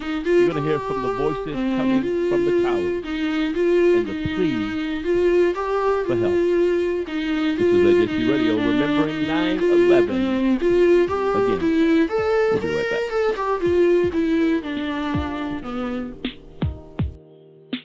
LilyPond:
\new Staff \with { instrumentName = "viola" } { \time 4/4 \tempo 4 = 119 dis'8 f'8 g'2 c'4 | f'2 dis'4 f'4 | dis'2 f'4 g'4 | f'2 dis'4 f'4 |
dis'4 d'4 dis'4 f'4 | c'4 f'4 g'4 e'4 | a'4 ais'4 a'8 g'8 f'4 | e'4 d'2 b4 | }